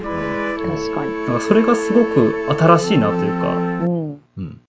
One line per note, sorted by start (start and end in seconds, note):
0.00 0.55 G#3
0.00 2.78 E4
0.00 0.56 B4
0.00 0.57 D5
0.55 2.77 A3
0.55 3.87 A4
0.55 2.79 C#5
2.77 3.87 F3
2.77 3.87 C4
2.77 3.87 A4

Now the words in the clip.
うん。確かになんかそれがすごく新しいなというか、うんうん。